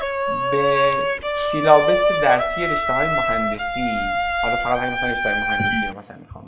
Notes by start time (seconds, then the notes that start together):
0.00 C#5
1.22 D5
2.39 E5
3.58 F5
4.74 G5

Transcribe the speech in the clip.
به سیلابس درسی رشته های مهندسی حالا فقط همین مثلا رشته های مهندسی رو مثلا می‌خوام